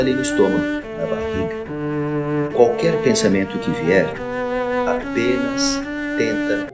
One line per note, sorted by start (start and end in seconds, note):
0.00 0.82 D4
0.82 1.65 A3
1.67 2.51 D3
2.51 3.32 A3
3.32 4.15 A#3
4.17 5.00 B3
5.02 5.83 C#4
5.83 6.67 D4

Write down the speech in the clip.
ali no estômago, na barriga. Qualquer pensamento que vier, apenas tenta